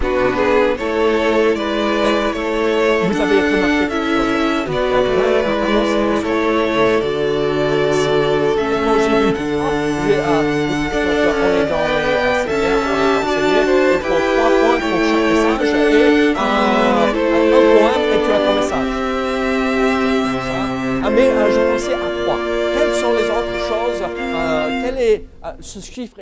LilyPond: <<
  \new Staff \with { instrumentName = "violin" } { \time 4/4 \tempo 4 = 77 b'4 cis''4 d''4 cis''4 | fis''4 e''4 d''2 | cis''4 d''2 e''4 | fis''2. g''4 |
a''2 g''2 | fis''4 e''8. d''16 c''4 d''4 | e''2. c''4 | d''2. f''4 | }
  \new Staff \with { instrumentName = "violin" } { \time 4/4 fis'8 gis'8 a'4 b'4 a'4~ | a'2 b'2 | a'1~ | a'2 d''2 |
e''4 d''8 c''8 b'4 cis''4 | a'4 b'4 a'4. g'8~ | g'2. f'4~ | f'1 | }
  \new Staff \with { instrumentName = "viola" } { \time 4/4 d'4 e'2. | d'4 e'4 fis'4 e'4~ | e'4 fis'2 cis'4 | d'2 a'4 b'4 |
a'8 g'8 fis'4 g'4 e'4 | d'4 b4 e'4 d'4 | c'1 | ais2. c'4 | }
  \new Staff \with { instrumentName = "cello" } { \time 4/4 b4 a4 gis4 a4 | d'4 cis'4 b8 a8 gis4 | a4 d2 a4 | d2 d'8 cis'8 b4 |
cis'4 d'4 e'4 a4 | d'4 gis4 a4 b4 | c'2 c4 a4 | ais1 | }
>>